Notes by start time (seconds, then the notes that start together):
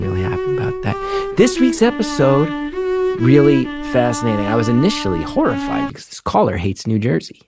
0.01 F#4
0.90 G4
1.38 F#4
1.55 E4
1.85 D4
2.72 F#4
3.18 E4
3.64 D4
5.44 C#4